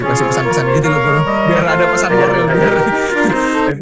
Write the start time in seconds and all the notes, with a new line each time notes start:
0.00 C#4 F4 G#4 C#5
0.19 C4
0.43 A#3 A#4
0.64 C5
0.82 A#4 C#5 F5
1.05 G#3
1.24 G3 D#5
1.64 A3 F4 C5 F5
2.07 A#3 A#4 D5
2.47 D#3 G4 A#4
2.90 D#4
3.09 D4 F4
3.29 C4 D#4 C5
3.51 A4